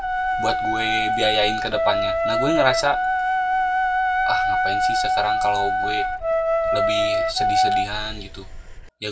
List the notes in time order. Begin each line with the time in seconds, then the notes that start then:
0.00 F#5
1.70 E5
2.82 F#5
6.20 E5
7.33 F#5